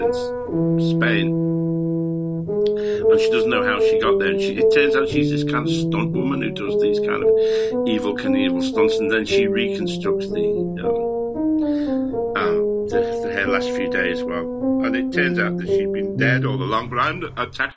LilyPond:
\new Staff \with { instrumentName = "tuba" } { \time 4/4 \tempo 4 = 115 b4 e2.~ | e8. gis4 a4 b8 a8 g16~ | g8. a4 d4 e4 fis16~ | fis8. gis4 a4 b4 c'16~ |
c'8. a4 g4 f8 g8 gis16~ | gis16 f8 ais4 dis'8 d'8 c'8 ais8 gis16~ | gis8. ais4 b2~ b16 | c'4 f4 g4 c4 | }